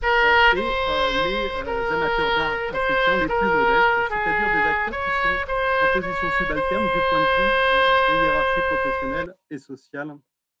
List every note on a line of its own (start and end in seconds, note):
0.02 0.55 A#4
0.55 1.64 C5
1.66 2.73 A#4
2.73 3.27 C5
3.28 4.10 A#4
4.10 4.91 G#4
4.91 5.46 C#5
5.47 6.01 C5
6.01 6.55 C#5
6.55 9.26 C5